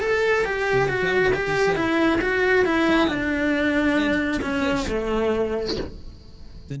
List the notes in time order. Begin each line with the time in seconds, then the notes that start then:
0.00 A4
0.44 G4
0.88 F#4
1.33 G4
1.75 E4
2.21 F#4
2.65 E4
3.07 D4
4.41 C#4
4.87 A3